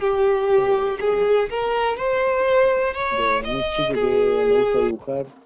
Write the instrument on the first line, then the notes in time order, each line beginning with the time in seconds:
violin
0.00 G4
1.00 G#4
1.49 A#4
1.97 C5
2.93 C#5
3.44 D#5
3.94 G#4